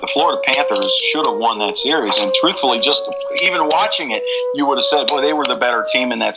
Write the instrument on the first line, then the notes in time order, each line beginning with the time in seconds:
horn
0.00 C#5
0.49 C5
1.00 A#4
1.52 G#4
1.78 A#4
2.05 C5
2.52 C#5
4.08 B4
4.59 C#5
5.10 C5
5.35 C#5
5.63 D#5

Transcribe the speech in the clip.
The Florida Panthers should have won that series, and truthfully, just even watching it, you would have said, "Boy, they were the better team in that